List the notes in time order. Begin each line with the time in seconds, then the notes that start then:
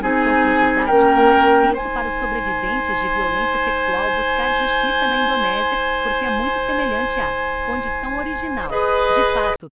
0.00 C4 D#4 G#4 G#5
0.85 A#3 C#4 A#4 G5
1.73 G#3 D#4 C5 G#5
8.68 G#4 B4 D#5